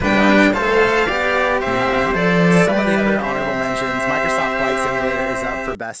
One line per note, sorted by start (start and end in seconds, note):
0.00 0.53 G3
0.00 0.53 D4
0.00 0.52 B4
0.00 0.52 G5
0.52 1.06 A3
0.52 1.07 A4
0.52 1.06 C5
0.52 1.59 F5
1.06 1.62 B3
1.06 2.14 G4
1.06 1.60 D5
1.60 2.14 C4
1.60 2.67 C5
1.60 2.14 E5
2.14 2.67 F3
2.14 2.67 A4
2.14 3.22 D5
2.67 3.20 G3
2.67 5.75 G4
2.67 3.21 B4
3.21 5.75 C4
3.21 5.75 C5
3.21 5.75 E5